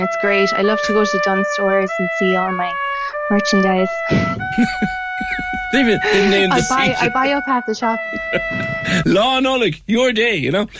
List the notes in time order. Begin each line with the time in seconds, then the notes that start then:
0.00 E5
0.62 D5
1.88 E5
2.47 C#5
3.12 D5
3.77 E5
4.38 F#5
7.80 E5